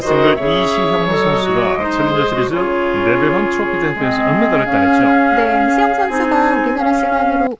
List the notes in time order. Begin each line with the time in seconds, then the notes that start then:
0.00 D#3 F#4 C5 D#5
0.34 C#3 G#4 C#5 E5
1.05 F#3 A4 D#5
1.42 F#4
1.77 G#3 D#4 C5
2.11 G#4
2.32 F#4
2.49 C#3 F4 G#4 C#5
3.95 G#3 C4 D#5
4.65 C#4 F5
6.07 C4 D#4 G#5
6.77 C#4 F5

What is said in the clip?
싱글 이시형 선수가 챌린저 시리즈 네벨혼 트로피 대회에서 은메달을 따냈죠. 네, 이시형 선수가 우리나라 시간으로